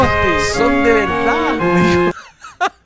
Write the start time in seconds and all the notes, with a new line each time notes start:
0.00 G#3 G#4 C5 D#5
0.53 C#4 C#5 F5
1.06 A#3 C#4 F#5
1.33 D#4
1.59 F3 F4 C5 G#5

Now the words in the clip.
sacaste eso?" ¡Son de verdad! Me dijo.